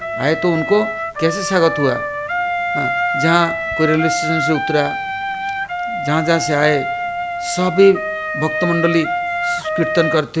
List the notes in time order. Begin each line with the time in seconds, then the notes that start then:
0.00 E5
1.15 D5
2.28 F5
3.40 E5
3.98 F5
4.53 G5
5.69 F5
7.94 D#5
9.03 F5
9.63 D#5